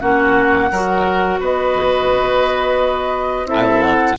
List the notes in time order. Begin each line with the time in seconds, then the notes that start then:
0.00 A#3 C#4 F#4 F#5
0.71 F#3 F#4 A#4
1.40 B3 B4 D#5
3.45 C4 E4 A4 E5
3.81 F#5